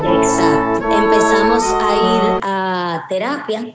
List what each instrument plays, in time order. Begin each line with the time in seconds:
0.00 bassoon A2, saxophone C#4 E4, oboe A4
0.80 bassoon A3, saxophone E4 A4, oboe C#5
1.60 bassoon G#3, saxophone F#4, oboe D#5
2.01 bassoon F#3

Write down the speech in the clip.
Exacto. Empezamos a ir a terapia.